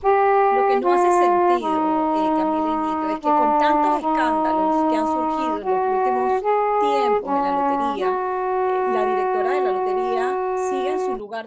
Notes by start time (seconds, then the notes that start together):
0.02 G4
0.80 F4
1.59 D#4
3.20 D4
3.99 D#4
5.60 F#4
6.40 G#4
7.21 C#4
7.97 F#4